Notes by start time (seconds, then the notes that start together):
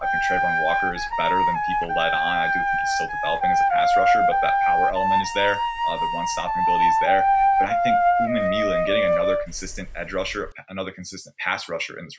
0.00 G5
0.93 G#5
1.10 A#5
1.54 G#5
1.88 G5
3.08 G#5
3.40 G5
3.69 F5
4.30 G5
4.94 A5
5.22 A#5
6.45 A5
7.05 G5
7.68 F5
8.27 D#5
8.86 D5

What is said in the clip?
I think Travon Walker is better than people let on. I do think he's still developing as a pass rusher, but that power element is there. Uh, the run stopping ability is there. But I think Umanmielen getting another consistent edge rusher, another consistent pass rusher in this